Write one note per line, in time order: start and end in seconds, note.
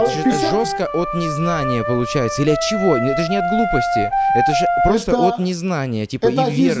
0.00 0.82 G4
0.83 2.46 D5
2.46 3.27 E5
3.27 4.09 F5
4.09 4.51 G5
4.51 4.92 F5